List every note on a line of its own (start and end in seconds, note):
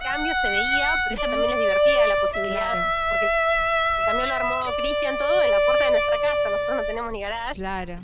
0.00 1.15 F#5
1.17 2.32 D5
2.32 4.63 E5
4.66 6.97 D5